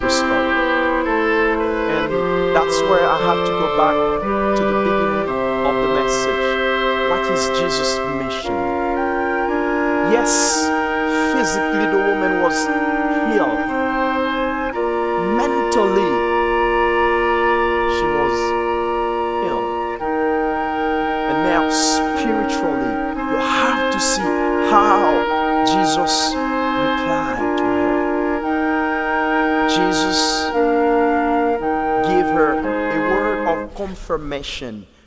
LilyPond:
<<
  \new Staff \with { instrumentName = "flute" } { \time 4/4 \tempo 4 = 57 c''2. d''4~ | d''4 e''2. | f''8 g''8 gis''4 g''2~ | g''4. gis''8 ais''2~ |
ais''2. g''4~ | g''2 gis''2 | g''4 gis''2 g''4~ | g''4 f''4 g''4 c''4 | }
  \new Staff \with { instrumentName = "oboe" } { \time 4/4 g'4 a'8 b'8 c''2 | b'4 c''2. | ais'1~ | ais'4 c''4 d''2~ |
d''2. ais'4~ | ais'2 c''4 ais'4~ | ais'4 c''4 ais'2~ | ais'2. gis'4 | }
  \new Staff \with { instrumentName = "clarinet" } { \time 4/4 e'2 g'4 a'4 | g'1 | f'2 dis'2~ | dis'2 f'2~ |
f'2. dis'4~ | dis'2. f'4 | dis'2 f'4 dis'4~ | dis'4 d'4 dis'2 | }
  \new Staff \with { instrumentName = "bassoon" } { \time 4/4 c'8 b8 a4 f8 e8 f8 d8 | g4 c4 c'2 | cis'4 d'4 dis'2 | d'4 c'4 ais2~ |
ais2. dis4 | dis'4 cis'4 c'4 d'4 | dis'4 c'4 d'4 dis'4~ | dis'4 ais4 dis4 gis4 | }
>>